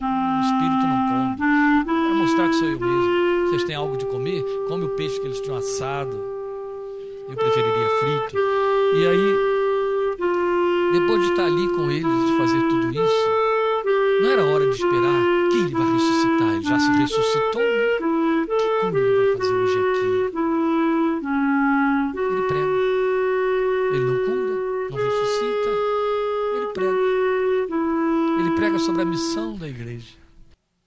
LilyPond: \new Staff \with { instrumentName = "clarinet" } { \time 4/4 \tempo 4 = 65 c'4. d'8 e'4 f'4 | g'1 | a'4 g'2 f'4~ | f'4 e'4 a'4 g'4 |
f'4 e'4 d'8 a'8 ais'8 e'8 | a'8 g'8 fis'4 e'4 cis'4 | fis'2. gis'4~ | gis'4 fis'4 e'2 | }